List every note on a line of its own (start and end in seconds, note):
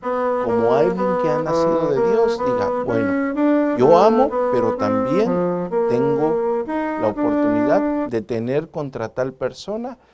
0.02 0.47 B3
0.47 0.95 A#3
0.96 1.44 B3
1.45 1.92 E3
1.95 2.37 A#3
2.37 2.84 B3
2.87 3.34 C#4
3.34 3.79 D4
3.79 4.27 A3
4.29 4.77 B3
4.77 5.24 C4
5.24 5.69 F3
5.69 6.65 A#3
6.66 7.14 D#4
7.15 8.09 D4